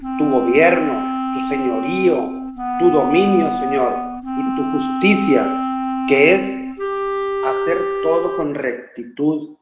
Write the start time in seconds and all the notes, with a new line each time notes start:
0.00 C4
2.54 B3
4.22 C4
6.76 G4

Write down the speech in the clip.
tu gobierno, tu señorío, tu dominio, Señor, y tu justicia, que es hacer todo con rectitud,